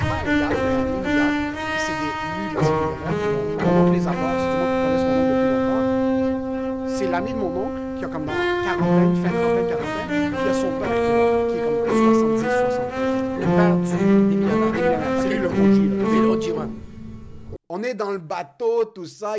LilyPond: \new Staff \with { instrumentName = "double bass" } { \time 4/4 \tempo 4 = 116 dis'8 d'8 c'4 d'4 dis'4~ | dis'4 dis4 gis4 f4 | c'1~ | c'1 |
f'4 f4 ais4 dis'8 d'8 | c'4 ais2 a4 | b4 c'4 f4 g4 | a8 b8 c'4 g4 a4 | }